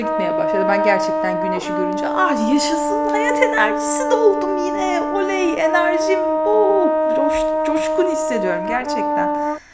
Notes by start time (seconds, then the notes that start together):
0.00 D#4
1.63 D4
5.61 D#4
8.82 D4